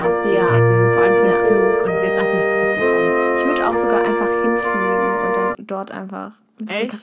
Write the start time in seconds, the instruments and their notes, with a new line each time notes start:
0.00 trombone A#3, tuba A#3, horn F4, trumpet D5
0.47 tuba A#2
0.94 tuba A#3
1.42 tuba A3
1.86 tuba G3, horn G4, trumpet D#5
2.77 tuba A3, trombone C4, horn F4
3.70 tuba A#3, trombone A#3, trumpet D5
4.63 trombone F4, horn A#4